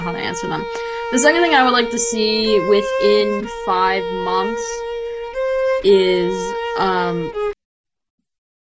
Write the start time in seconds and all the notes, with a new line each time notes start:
0.00 A#4
2.44 C5
3.42 A#4
5.33 C5
5.87 A#4
7.32 G#4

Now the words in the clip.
how to answer them. The second thing I would like to see within five months is um